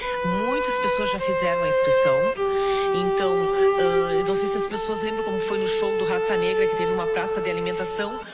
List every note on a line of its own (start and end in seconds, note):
0.00 1.18 B4
1.18 2.35 C5
2.35 4.71 G4
4.71 8.24 A4